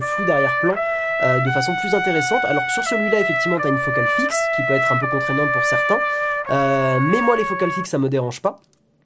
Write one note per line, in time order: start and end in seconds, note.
0.00 0.71 D5
0.75 1.46 E5
1.46 2.85 F#5
2.85 3.57 E5
3.58 4.29 D5
4.30 5.02 E5
5.02 6.44 D5
6.45 7.86 C#5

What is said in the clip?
flou d'arrière-plan euh, de façon plus intéressante. Alors que sur celui-là, effectivement, tu as une focale fixe qui peut être un peu contraignante pour certains, euh, mais moi, les focales fixes, ça me dérange pas.